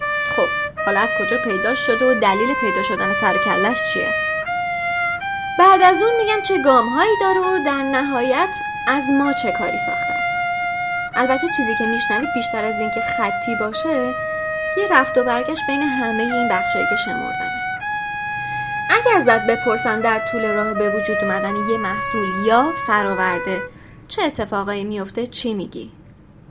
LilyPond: \new Staff \with { instrumentName = "trumpet" } { \time 4/4 \tempo 4 = 81 d''4 dis''4 d''4 c''4 | d''4 dis''4 f''4 g''4~ | g''4 ais''4 gis''2~ | gis''8 f''2~ f''8 fis''8 gis''8~ |
gis''8 f''2 dis''4.~ | dis''4 gis''4 f''4 fis''4 | gis''2 fis''4 e''4 | dis''4 cis''2 b'4 | }